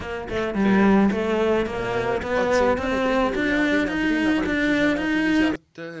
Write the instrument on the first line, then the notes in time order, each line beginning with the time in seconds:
cello
0.00 A#3
0.29 A3
0.54 G3
1.11 A3
1.66 A#3
2.22 B3
2.77 C4
3.35 D4
3.87 D#4
4.46 D4
4.97 D#4